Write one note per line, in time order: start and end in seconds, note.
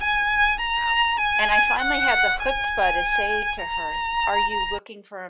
0.00 0.58 G#5
0.58 1.17 A#5
1.17 1.77 G#5
1.78 2.38 F#5
2.39 3.58 G#5
3.58 4.78 A#5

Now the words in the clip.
Wow. And I finally had the chutzpah to say to her, "Are you looking for a